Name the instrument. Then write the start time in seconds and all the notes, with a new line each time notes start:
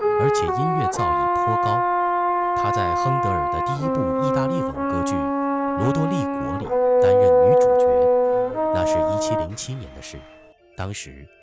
trombone
0.00 G#4
0.47 F#4
0.95 F4
3.78 C4
4.74 C#4
6.68 B3
8.53 D#4